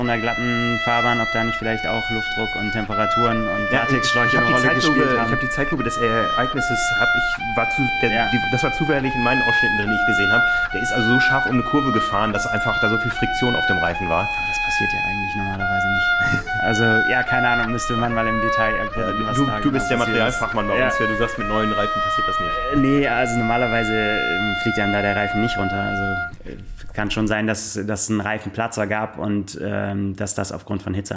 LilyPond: \new Staff \with { instrumentName = "oboe" } { \time 4/4 \tempo 4 = 73 e''2 fis''4. e''8 | d''2. dis''4 | f''4 g''2 gis''4 | f''4 fis''4 dis''4 f''4 |
fis''4 gis''2 f''4 | fis''4 f''8 dis''8 cis''4 dis''4 | f''4 cis''4 dis''2 | f''1 | }